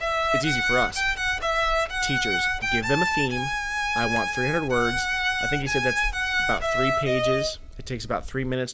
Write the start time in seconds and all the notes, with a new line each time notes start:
0.00 E5
0.43 F#5
0.95 G5
1.16 F#5
1.41 E5
1.89 F#5
2.61 G5
2.82 A5
3.30 G#5
4.69 F#5
5.65 G#5
6.12 F#5
6.61 E5
7.05 D#5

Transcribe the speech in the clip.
It's easy for us. Teachers, give them a theme. I want 300 words. I think he said that's about three pages. It takes about three minutes